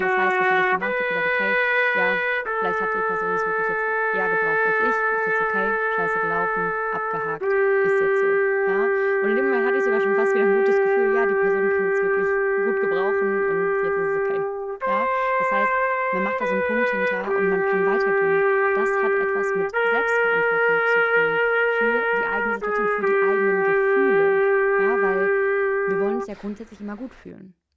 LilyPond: \new Staff \with { instrumentName = "trumpet" } { \time 4/4 \tempo 4 = 73 fis'4 b'2 a'4~ | a'1~ | a'4 g'2.~ | g'1~ |
g'2 c''2 | b'4 g'2. | ais'2.~ ais'8 gis'8 | g'1 | }